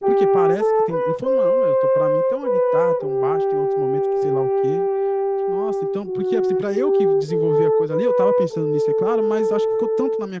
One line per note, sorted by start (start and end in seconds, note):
0.01 0.58 G4
0.58 0.89 A4
0.89 1.19 B4
1.22 2.42 C5
2.42 3.00 B4
3.00 6.03 G4
6.04 6.64 F#4
6.65 7.25 G4
7.28 7.89 A4
7.89 8.49 B4
8.50 10.30 A4